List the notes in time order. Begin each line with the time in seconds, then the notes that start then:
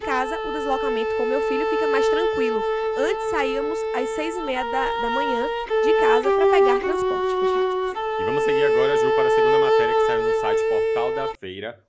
0.00 A4
4.54 A#4
5.69 A4
6.24 G4
6.82 F#4
7.95 A4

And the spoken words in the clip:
casa, o deslocamento com meu filho fica mais tranquilo. Antes saíamos às seis e meia da, da manhã de casa para pegar transporte, fecha aspas. E vamos seguir agora, Ju, para a segunda matéria que saiu no site Portal da Feira.